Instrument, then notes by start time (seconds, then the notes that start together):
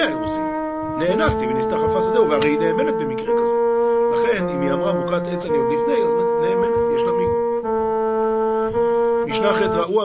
bassoon
0.00 D#4
1.07 A3
3.25 A#3
4.37 F3
5.46 A#3
7.62 A3
8.72 A#3
9.28 A3